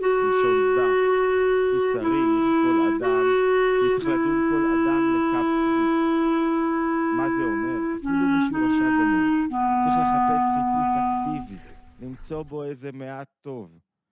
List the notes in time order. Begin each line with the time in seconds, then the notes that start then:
0.00 F#4
2.00 E4
3.00 F#4
4.00 E4
8.01 C#4
8.50 D#4
9.49 B3